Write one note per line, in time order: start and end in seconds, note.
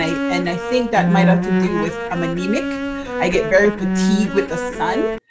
0.00 0.45 C#4
0.45 0.92 A#3
0.96 1.42 F3
1.42 1.66 F#3
1.66 1.87 G#3
1.87 2.11 A#3
2.13 2.36 C4
2.37 3.05 C#4
3.05 3.29 B3
3.33 3.54 A3
3.54 3.78 G#3
3.79 4.26 F#3
4.27 4.49 C#4
4.49 4.72 B3
4.74 5.18 A3